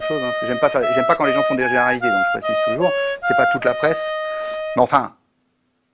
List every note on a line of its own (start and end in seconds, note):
0.00 0.80 D#5
0.80 1.20 E5
1.21 1.59 D#5
1.59 1.99 G#5
2.00 2.40 F5
2.41 2.79 D#5
2.79 3.19 C#5
3.21 3.59 F5
3.59 4.79 D#5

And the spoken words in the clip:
chose. parce que j'aime pas j'aime pas quand les gens font des généralités, donc je précise toujours, c'est pas toute la presse. Mais enfin,